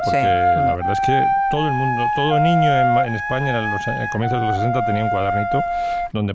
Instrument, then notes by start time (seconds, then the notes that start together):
flute
0.00 F5
0.79 G5
1.55 G#5
2.30 F5
3.03 G#5
4.20 F#5
4.57 F5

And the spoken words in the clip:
porque Sí. Mm. la verdad es que todo el mundo, todo niño en, en España en los a- comienzos de los 60 tenía un cuadernito donde